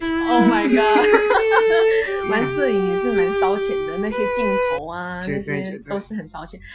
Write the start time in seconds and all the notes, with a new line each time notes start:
0.01 E4
0.68 G#4
1.35 A4
2.06 G4
4.10 B4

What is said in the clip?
Oh my god！玩摄影也是蛮烧钱的，那些镜头啊，那些都是很烧钱。